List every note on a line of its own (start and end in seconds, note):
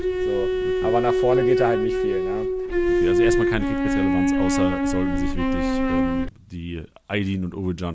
0.00 2.69 F#4
2.70 3.57 F4
3.57 5.36 C#4
5.36 6.25 C4